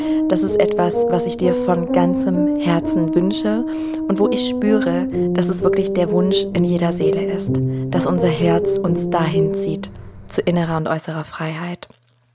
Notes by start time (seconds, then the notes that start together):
0.00 D#4
0.47 G#3
0.93 A#3
1.41 B3
1.87 C4
2.34 D4
2.83 D#4
4.22 B3
4.65 C4
5.12 F3
5.60 G3
6.05 G#3
6.28 G3
6.55 F3
6.99 G3
7.46 C3
7.93 C4
8.17 A#3
8.38 G#3
8.61 G3
8.88 F3
9.32 G3